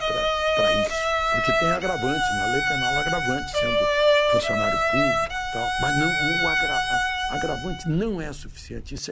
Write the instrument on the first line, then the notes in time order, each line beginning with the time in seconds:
violin
0.00 D#5
0.89 E5
1.80 F#5
3.53 D5
4.43 E5
5.29 F#5